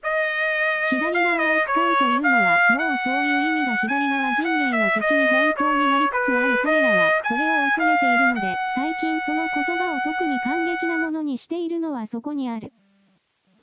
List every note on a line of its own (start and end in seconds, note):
0.03 1.14 D#5
1.14 1.38 F5
1.38 1.66 D#5
1.66 2.22 C#5
2.23 2.78 F5
2.78 3.88 F#5
3.88 4.43 G#5
4.44 4.72 F#5
4.72 5.00 E5
5.00 5.56 D#5
5.56 6.12 C#5
6.12 6.65 B4
6.65 7.20 D#5
7.23 7.79 G#5
7.79 8.34 F5
8.35 11.10 F#5